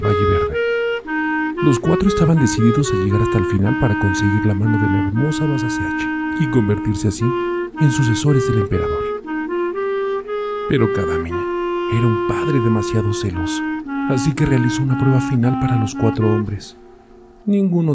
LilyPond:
\new Staff \with { instrumentName = "clarinet" } { \time 4/4 \tempo 4 = 117 gis'4 ais'4 dis'4 f'8 fis'8 | gis'8 dis'8 gis'8 fis'8 f'4 dis'4~ | dis'4 d'4 dis'2~ | dis'2 f'4 dis'4 |
g'4 gis'4 dis'8 f'8 g'4 | gis'4 g'4 f'2~ | f'2 dis'4 cis'4 | dis'4 cis'4 c'4 cis'8 f'8 | }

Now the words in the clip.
Valle Verde. Los cuatro estaban decididos a llegar hasta el final para conseguir la mano de la hermosa Basaseachi y convertirse así en sucesores del emperador. Pero cada niña era un padre demasiado celoso, así que realizó una prueba final para los cuatro hombres. Ninguno